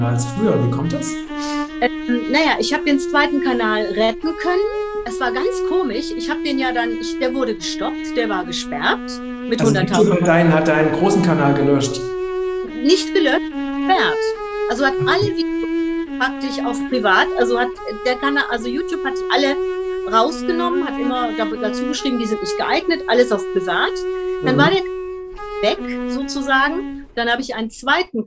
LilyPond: \new Staff \with { instrumentName = "viola" } { \time 4/4 \tempo 4 = 71 cis'4 dis'8 d'8 dis'4 f'4~ | f'4 gis'4 fis'4 e'4~ | e'4 dis'4 b2 | e'2 fis'4 dis'4 |
cis'8 a'8 gis'8 fis'8 e'4 cis'4 | fis'4 gis'4 fis'2 | b8 cis'8 dis'8 b8 gis'4 fis'4~ | fis'2 gis'8 b8 cis'4 | }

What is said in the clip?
als früher. Wie kommt das? Ähm, naja, ich habe den zweiten Kanal retten können. Es war ganz komisch. Ich habe den ja dann, ich, der wurde gestoppt, der war gesperrt mit also 100.000. Dein hat deinen großen Kanal gelöscht. Nicht gelöscht, gesperrt. Also hat alle Videos praktisch auf privat, also hat der Kanal, also YouTube hat die alle rausgenommen, hat immer dazu geschrieben, die sind nicht geeignet, alles auf privat. Dann mhm. war der weg sozusagen. Dann habe ich einen zweiten